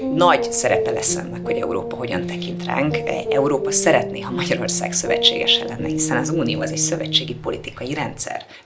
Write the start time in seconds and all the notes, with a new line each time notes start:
0.00 C4
0.34 A#3
0.70 A3
1.07 F3
1.44 A#3
2.12 F3
2.90 A#3
3.24 A3
3.58 G3
4.30 F3
5.04 A#3
5.79 D#3